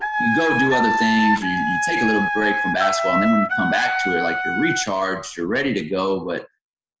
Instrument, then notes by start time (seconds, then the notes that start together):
trumpet
0.00 G#5
0.70 A5
1.40 G#5
2.79 E5
3.49 F#5